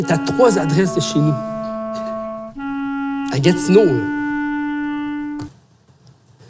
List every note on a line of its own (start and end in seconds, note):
0.00 0.82 C#4
0.82 2.51 A3
2.55 3.39 C#4
3.40 5.48 D4